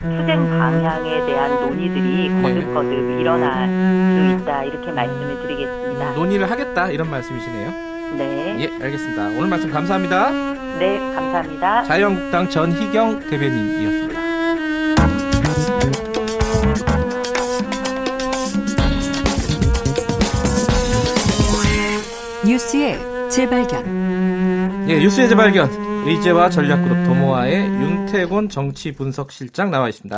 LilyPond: \new Staff \with { instrumentName = "cello" } { \time 4/4 \tempo 4 = 68 e4 b4 fis4 b,4 | fis4 b2. | e'2 dis'4 cis'4 | c'4 cis'2 dis'4 |
e'8 dis'8 cis'8 b8 a4 b4 | c'4 cis'4 ais4 b4 | gis4 ais4 b4 fis4 | g4 gis4 f4 g4 | }